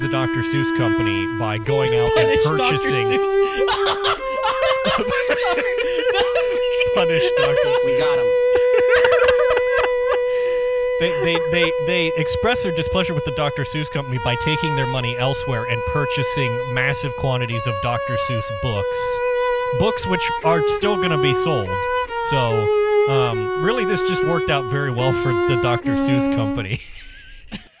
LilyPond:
\new Staff \with { instrumentName = "violin" } { \time 4/4 \tempo 4 = 72 e'2 a'4 g'4~ | g'4 c''4 b'2~ | b'1~ | b'1~ |
b'4 ais'4 b'2~ | b'4 cis''4. b'4. | ais'8 gis'8 fis'4 b'8 ais'8 gis'4 | fis'2 f'4 cis'4 | }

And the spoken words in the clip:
the Dr. Seuss company by going out and Punish Dr. purchasing Seuss. punished Dr. We got him. They, they they they express their displeasure with the Dr. Seuss company by taking their money elsewhere and purchasing massive quantities of Dr. Seuss books, books which are still going to be sold. So, um, really, this just worked out very well for the Dr. Seuss company.